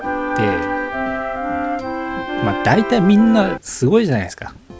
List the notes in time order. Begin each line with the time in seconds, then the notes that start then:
0.00 B3 D4 G4 G5
0.90 C4 E5
1.35 D4 F5
1.79 E4 C5 G5
2.25 D4 F4
2.69 E4 G4
3.14 C4 E4 B4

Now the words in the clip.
てまあ大体みんなすごいじゃないですか。